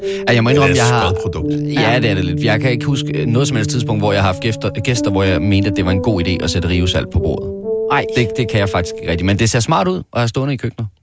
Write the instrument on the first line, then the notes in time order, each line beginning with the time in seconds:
tuba
0.00 G3
0.46 A3
1.39 D3
4.03 C#4
4.94 D4
5.85 B3
6.71 F#3
7.18 G3
7.62 A3